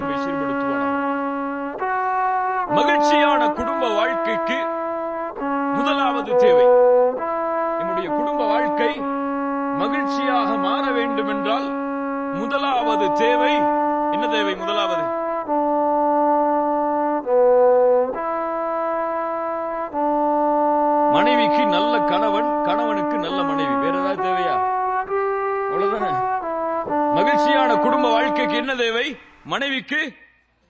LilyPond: \new Staff \with { instrumentName = "trombone" } { \time 4/4 \tempo 4 = 67 cis'2 fis'4 d'4 | e'2 cis'4 b4 | e'4 d'4 cis'2~ | cis'2~ cis'16 d'4.~ d'16~ |
d'16 e'4 d'2 b8.~ | b16 e'2 d'4.~ d'16~ | d'2 cis'4 fis'4 | g'4 fis'8 e'8 d'2 | }